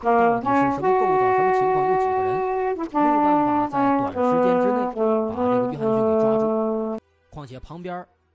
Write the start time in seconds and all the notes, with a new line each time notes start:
0.02 A#3
0.42 C#4
0.80 F#4
2.75 E4
2.91 D4
3.69 C#4
4.13 B3
4.93 A3
5.33 B3
5.75 A3